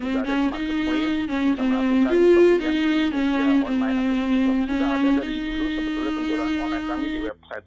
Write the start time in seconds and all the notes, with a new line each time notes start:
0.00 C4
0.24 C#4
0.53 D#4
1.28 C#4
1.57 C4
2.09 F4
2.59 D#4
3.11 C#4
3.65 C4
4.67 C#4
5.22 D#4